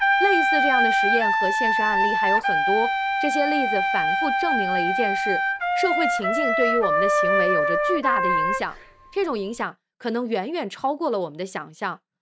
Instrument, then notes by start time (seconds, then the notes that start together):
trumpet
0.00 G5
1.20 A5
2.42 G5
5.60 F5
6.22 E5
6.82 D5
8.03 C5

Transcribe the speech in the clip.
类似这样的实验和现实案例还有很多，这些例子反复证明了一件事。社会情境对于我们的行为有着巨大的影响，这种影响可能远远超过了我们的想象。